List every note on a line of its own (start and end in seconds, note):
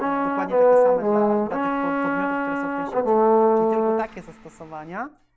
0.00 0.49 C#4
0.49 1.00 B3
1.00 1.50 G#3
1.51 2.91 C#4
2.92 3.04 B3
3.04 4.05 A3